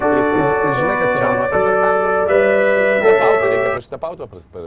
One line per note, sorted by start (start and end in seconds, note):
0.00 0.34 D4
0.00 1.51 F#4
0.00 0.77 A4
0.00 2.27 D5
0.38 0.75 C#4
0.75 1.51 B3
0.75 1.14 B4
1.14 1.51 C#5
1.51 2.27 F#3
1.51 2.27 A4
1.51 3.03 D5
2.27 3.01 G3
2.27 3.02 B4
2.27 3.78 E5
3.01 3.77 A3
3.01 3.40 A4
3.01 3.78 C#5
3.40 3.78 G4